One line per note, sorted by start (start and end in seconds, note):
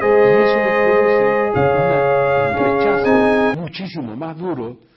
0.00 1.53 G#3
0.00 2.52 G#4
0.00 1.51 C5
0.00 1.51 D#5
1.53 2.56 C#3
1.53 2.53 C#5
1.53 3.04 F5
2.52 3.03 C#4
2.52 3.04 C#4
2.52 3.54 G#4
3.04 3.54 C4
3.04 3.54 D#4
3.04 3.54 G#5